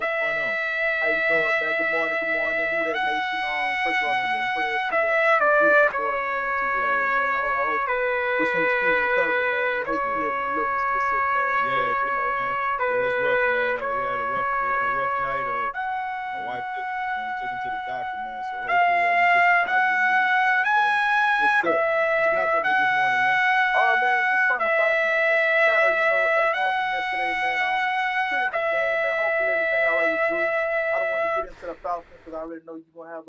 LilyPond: \new Staff \with { instrumentName = "trumpet" } { \time 4/4 \tempo 4 = 61 e''2. fis''4~ | fis''4 e''8 d''8 cis''2 | b'2 cis''2~ | cis''4 b'4 cis''2 |
fis''2. f''4 | fis''4 gis''4 e''4 fis''4~ | fis''4 e''2 fis''4~ | fis''4 e''2. | }